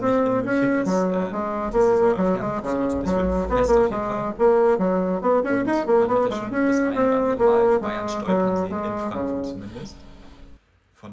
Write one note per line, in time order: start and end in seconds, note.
0.00 0.43 C4
0.44 0.85 C#4
0.85 1.29 F#3
1.32 1.72 G#3
1.72 2.15 A#3
2.17 2.38 F#3
2.40 2.62 G#3
2.62 3.04 C#3
3.04 3.48 F#3
3.49 3.67 B3
3.67 3.89 A#3
3.90 4.33 G#3
4.38 4.78 A#3
4.78 5.21 F#3
5.21 5.43 B3
5.43 5.65 C#4
5.65 5.86 D#4
5.86 6.07 A#3
6.07 6.29 B3
6.29 6.50 G#3
6.50 6.93 C#4
6.94 7.38 C4
7.38 7.80 A#3
7.80 8.24 G#3
8.26 8.69 F#3
8.69 9.12 G#3
9.12 9.56 C#3